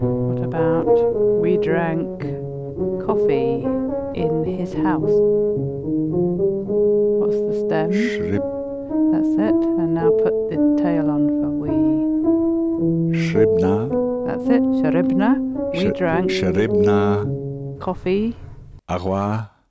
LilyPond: \new Staff \with { instrumentName = "tuba" } { \time 4/4 \tempo 4 = 108 b,4 b8 ais8 gis4 fis4 | cis4 fis8 gis8 ais8 c'8 cis'8 ais8 | fis8 dis8 gis4 cis8 dis8 f8 g8 | gis2. cis'4 |
dis'4 e'4 a4 d'4~ | d'4 dis'4 e'4 e4 | a4 b4 c'2 | cis'4 fis4 gis4 cis4 | }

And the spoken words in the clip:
What about we drank coffee In his house? What's the stem? Shrib. That's it. And now put the tail on for we. Shribna. That's it. Sharibna. We Sh- drank Sharibna. coffee Arwa.